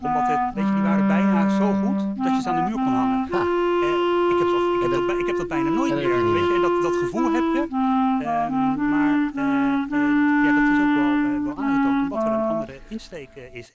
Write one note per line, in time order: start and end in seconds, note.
0.00 0.52 B3
0.52 2.16 G3
2.16 2.41 C4
2.41 2.69 B3
2.73 3.28 C4
3.28 5.48 F4
5.48 6.01 E4
6.01 7.11 F4
7.13 7.68 E4
7.68 8.22 C4
8.22 8.48 A#3
8.48 8.75 C4
8.75 9.31 D4
9.32 9.87 C#4
9.88 11.53 D4
11.56 12.11 C#4
12.11 12.66 A3